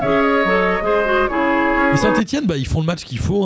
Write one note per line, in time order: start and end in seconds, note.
0.00 0.44 C#4
0.00 0.45 G#4
0.00 0.83 C#5
0.00 0.22 E5
0.22 1.27 D#5
0.44 0.79 F#3
0.44 0.81 A4
0.81 1.28 G#3
0.81 1.04 G#4
0.81 1.30 C5
1.04 1.28 F#4
1.27 1.75 C#3
1.27 1.99 E4
1.27 2.20 G#4
1.27 2.20 C#5
1.75 1.98 C#4
1.98 2.20 B3
1.98 2.20 D#4